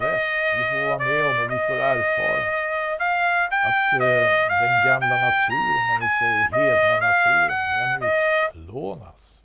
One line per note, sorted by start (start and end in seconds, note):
0.00 0.98 D#5
0.98 1.48 D5
1.49 2.99 D#5
2.99 3.49 F5
3.50 3.99 G5
3.99 4.49 D#5
4.49 4.99 F5
5.00 5.50 G5
5.50 6.00 A#5
6.00 6.50 G#5
6.52 7.00 D#5
7.00 7.48 F5
7.48 7.98 F#5
8.00 8.50 D#5